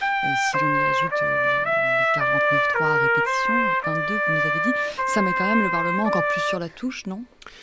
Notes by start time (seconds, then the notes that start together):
0.00 G5
0.53 C5
1.11 D5
1.65 E5
2.19 D5
2.74 A#4
3.26 C5
3.82 D5
4.97 C5
6.05 D5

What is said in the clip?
euh, si l'on y ajoute les, les 49-3 à répétition, 22, vous nous avez dit, ça met quand même le Parlement encore plus sur la touche, non?